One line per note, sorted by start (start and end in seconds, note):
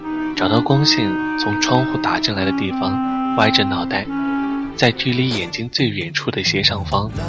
0.00 0.34 D#4
0.34 0.66 D4
0.66 2.33 D#4
2.33 2.65 C#4
2.65 4.00 C4
4.05 4.73 C#4